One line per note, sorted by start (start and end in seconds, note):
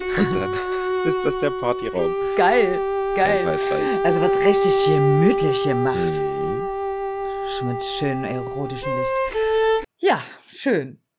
0.00 1.95 F#4
1.97 8.82 G4
8.82 9.31 C5
9.33 9.82 A4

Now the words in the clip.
Und dann ist das der Partyraum. Geil, geil. Also was richtig gemütlich gemacht. Mhm. Mit schönem erotischen Licht. Ja, schön.